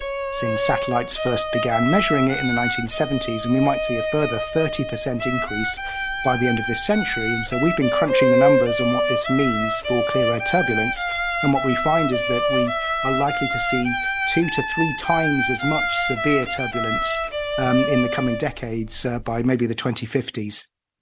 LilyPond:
\new Staff \with { instrumentName = "violin" } { \time 4/4 \tempo 4 = 104 cis''2 dis''4 e''4 | fis''4 dis''2.~ | dis''4 e''8 fis''8 g''2 | fis''4 e''8 d''8 c''4 d''4 |
e''4 d''4 g''4 f''4 | e''4 d''4 e''4 f''4 | g''4 a''4 g''4 f''4 | e''8 f''16 g''16 e''4 d''2 | }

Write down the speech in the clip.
since satellites first began measuring it in the 1970s, and we might see a further 30% increase by the end of this century. And so we've been crunching the numbers on what this means for clear air turbulence. And what we find is that we are likely to see two to three times as much severe turbulence um, in the coming decades uh, by maybe the 2050s.